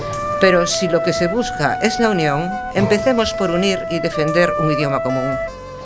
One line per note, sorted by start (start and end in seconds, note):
0.00 0.69 D5
0.69 1.34 E5
1.34 2.72 F#5
2.75 4.12 E5
4.12 4.79 D5
4.79 5.48 E5